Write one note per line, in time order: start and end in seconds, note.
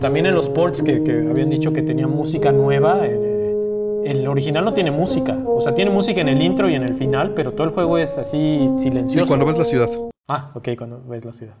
0.00 0.77 C#3
0.78 2.33 D#3
2.34 4.68 G#3
4.68 5.07 C#4
5.08 5.44 C4
5.44 6.22 A#3
6.22 7.00 C4
7.03 7.81 G#3
7.82 8.56 C#4
8.56 9.34 C4
9.35 10.11 A#3